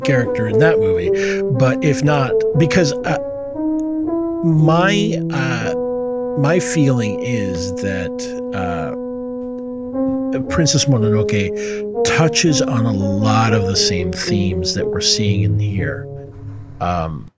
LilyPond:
\new Staff \with { instrumentName = "tuba" } { \time 4/4 \tempo 4 = 118 c'8 b8 a4 g4 c'4 | b8 a8 b4 cis'4 dis'4 | e'4 e2 b4~ | b1~ |
b2.~ b8 c'8~ | c'8 cis'4 gis2 ais8~ | ais8 c'4 cis'8 c'8 ais8 gis8 fis8 | f8 fis8 gis4 gis,4 cis4 | }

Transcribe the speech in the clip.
character in that movie, but if not, because uh, my uh, my feeling is that uh, Princess Mononoke touches on a lot of the same themes that we're seeing in here. Um,